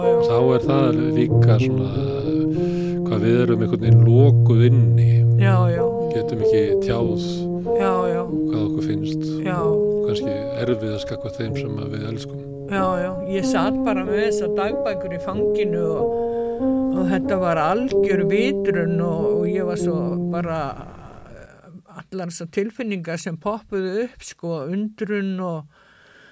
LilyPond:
\new Staff \with { instrumentName = "tuba" } { \time 4/4 \tempo 4 = 94 ais4 dis4 ais,8 c8 cis8 dis8 | f2 ais,2~ | ais,4 ais4 a8 g8 f4 | ais4 dis2 gis4 |
cis'2 cis2 | cis'4 c'4 gis4 cis'4 | gis4 ais4 c'4 cis'4 | g2 gis4 f4 | }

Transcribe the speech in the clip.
Þá er það líka svona hvað við erum einhvern veginn lókuð inni. Já, já. getum ekki tjáð já, hvað okkur finnst. Kannski erfið að skakka þeim sem við elskum. Já, já, ég satt bara með þessa dagbækur í fanginu og, og þetta var algjör vitrun og, og ég var svo bara allar þessar tilfinningar sem poppuðu upp sko, undrun og